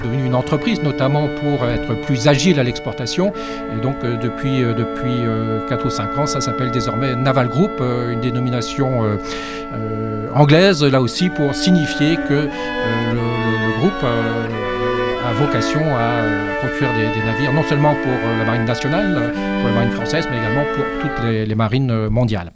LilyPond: <<
  \new Staff \with { instrumentName = "oboe" } { \time 4/4 \tempo 4 = 90 fis''1~ | fis''4 e''2.~ | e''1~ | e''1~ |
e''8. fis''2 gis''4 a''16~ | a''8. fis''4 d''4 e''4 fis''16~ | fis''8. a''2~ a''16 g''4 | fis''4 g''4 fis''8 e''4. | }
  \new Staff \with { instrumentName = "oboe" } { \time 4/4 a'1~ | a'1~ | a'1~ | a'1~ |
a'2~ a'8. b'4 cis''16~ | cis''4.~ cis''16 b'4. a'8.~ | a'1~ | a'4 b'4 a'4. g'8 | }
  \new Staff \with { instrumentName = "cello" } { \time 4/4 d'1~ | d'4 cis'2.~ | cis'1~ | cis'1~ |
cis'8. d'2. e'16~ | e'8. cis'4 fis'4 e'4 d'16~ | d'4.~ d'16 e'2~ e'16 | d'2. cis'4 | }
  \new Staff \with { instrumentName = "cello" } { \time 4/4 d1~ | d4 a2.~ | a1~ | a1~ |
a8. d'4 cis'4 b4 a16~ | a8. ais4 b4 cis'4 d'16~ | d'4.~ d'16 cis'2~ cis'16 | d'4 g4 a2 | }
>>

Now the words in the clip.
devenu une entreprise, notamment pour être plus agile à l'exportation. Et donc, depuis, depuis 4 ou 5 ans, ça s'appelle désormais Naval Group, une dénomination euh, anglaise, là aussi pour signifier que euh, le, groupe euh, a vocation à construire des, navires, non seulement pour la marine nationale, pour la marine française, mais également pour toutes les, marines mondiales.